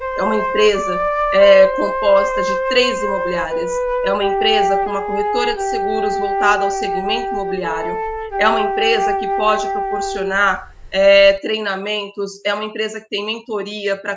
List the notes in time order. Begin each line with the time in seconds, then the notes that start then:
0.00 C5
0.72 D5
1.39 C5
3.48 B4
4.19 G4
4.86 G#4
5.55 G4
7.62 A4
8.30 G4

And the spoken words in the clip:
é uma empresa é, composta de três imobiliárias, é uma empresa com uma corretora de seguros voltada ao segmento imobiliário, é uma empresa que pode proporcionar é, treinamentos, é uma empresa que tem mentoria